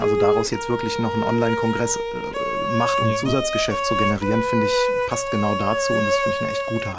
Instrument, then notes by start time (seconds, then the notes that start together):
violin
0.00 G#4
0.51 A#4
2.32 C#5
3.25 D#5
3.69 C#5
4.20 B4
5.09 C#5